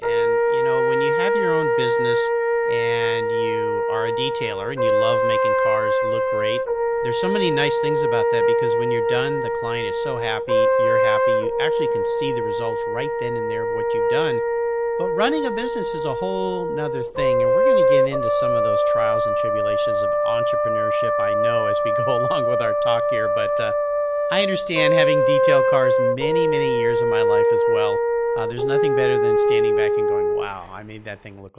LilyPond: \new Staff \with { instrumentName = "horn" } { \time 4/4 \tempo 4 = 63 ais'1~ | ais'4 c''2 ais'4~ | ais'2. c''4 | ais'1~ |
ais'2 c''4 d''4~ | d''1~ | d''2 c''4. ais'8~ | ais'2 gis'2 | }